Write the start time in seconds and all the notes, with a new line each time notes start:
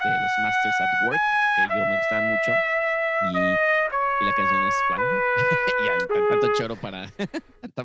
0.00 F#5
1.11 G#5
1.69 E5
3.33 D#5
3.91 C#5
4.97 B4
6.09 G#4